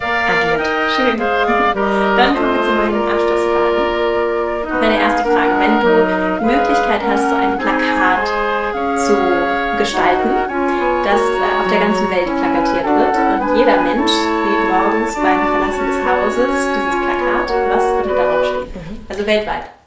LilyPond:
<<
  \new Staff \with { instrumentName = "flute" } { \time 4/4 \tempo 4 = 103 f''4 g''4 f''4 dis''4~ | dis''4 d''2. | dis''8 f''8 fis''4 dis''4 f''4 | fis''4 gis''2 f''4~ |
f''4 fis''4 gis''4 ais''4~ | ais''4 gis''4 fis''4 gis''4 | a''1 | gis''2 fis''4 d''4 | }
  \new Staff \with { instrumentName = "oboe" } { \time 4/4 d''4 dis''4 c''8 d''8 ais'4 | c''4 ais'2. | fis'8 gis'8 ais'2 b'4 | ais'4 gis'4 c''4 cis''4~ |
cis''4. ais'8 cis''2~ | cis''4. b'8 a'4 b'4 | cis''2 d''4 cis''4~ | cis''2. b'4 | }
  \new Staff \with { instrumentName = "clarinet" } { \time 4/4 ais'2 gis'4 g'4 | f'1 | dis'4 d'4 dis'4 gis'4 | cis'4 dis'4 gis'2~ |
gis'4 fis'4 f'4 fis'4~ | fis'4 e'4 fis'8 e'8 d'4 | e'2 fis'2~ | fis'4 f'4 fis'2 | }
  \new Staff \with { instrumentName = "bassoon" } { \time 4/4 ais4 dis'4 gis4 g4 | a4 ais2. | b4 ais8 gis8 fis4 gis4 | ais4 c'4 gis4 cis'4~ |
cis'4 dis'4 cis'8 b8 ais8 gis8 | fis4 cis'4 d'8 cis'8 b4 | a2 d'4 cis'8 b8 | cis'4. b8 ais4 b4 | }
>>